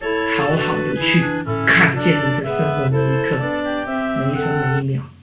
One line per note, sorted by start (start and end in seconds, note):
0.00 0.50 A3
0.00 0.46 E4
0.00 0.95 A4
0.00 0.49 C#5
0.46 0.98 D3
0.46 0.94 F#4
0.46 1.46 B4
0.95 1.45 E3
0.95 1.19 E4
0.95 1.43 G#4
1.19 1.43 D4
1.43 1.92 A2
1.43 1.92 C#4
1.43 1.93 E4
1.43 1.94 A4
1.92 2.40 F#3
1.92 2.42 D4
1.92 2.42 A4
1.92 2.42 D5
2.41 2.89 G#3
2.41 2.90 B3
2.41 2.91 B4
2.41 2.91 E5
2.90 3.39 A3
2.90 3.38 E4
2.90 3.63 A4
2.90 3.37 C5
3.37 3.86 B3
3.37 3.86 D4
3.37 3.86 D5
3.63 4.36 G4
3.86 4.34 C4
3.86 4.82 C4
3.86 4.33 E5
4.33 4.82 A3
4.33 4.82 F#5
4.40 4.82 A4